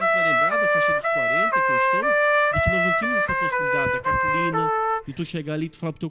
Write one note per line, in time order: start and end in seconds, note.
0.00 0.50 E5
0.50 1.01 D5
1.03 1.51 E5
1.51 2.02 C5
2.02 2.52 D5
2.52 3.01 E5
3.01 3.27 D5
3.28 3.51 C5
3.51 4.01 B4
4.04 4.53 C5
4.53 5.03 A4